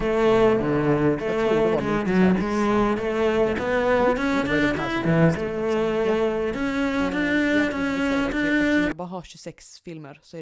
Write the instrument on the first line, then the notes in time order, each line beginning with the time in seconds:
cello
0.00 A3
0.59 D3
1.19 A3
1.79 G#3
2.06 F#3
2.40 G#3
2.97 A3
3.58 B3
4.16 C#4
4.46 D4
4.77 E4
5.04 E3
5.35 A3
6.53 C#4
7.12 D4
7.71 C#4
8.31 D4